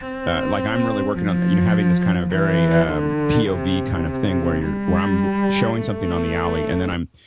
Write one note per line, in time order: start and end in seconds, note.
0.01 1.15 C4
1.15 2.30 F3
2.32 2.88 E3
2.88 3.46 D3
3.46 4.61 C3
4.63 5.74 G3
5.74 6.89 A3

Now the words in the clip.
uh, like i'm really working on you know having this kind of very um, pov kind of thing where you're where i'm showing something on the alley and then i'm